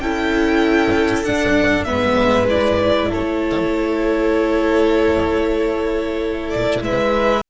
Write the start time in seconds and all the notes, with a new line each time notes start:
0.00 C#4 E4 A4 G5
1.23 D4 F#5
1.84 G#3 B3 B4 E5
2.48 E4 D5
3.09 A3 A4 C#5
6.49 D5
6.81 G#3 B4 E5